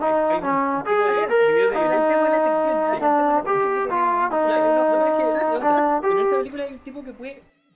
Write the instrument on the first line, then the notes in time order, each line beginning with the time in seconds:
trombone
0.00 D#4
0.41 C#4
0.85 G#4
1.29 A#4
1.74 D#4
3.00 D4
3.46 G4
3.89 F4
4.31 D#4
5.61 D4
6.02 G4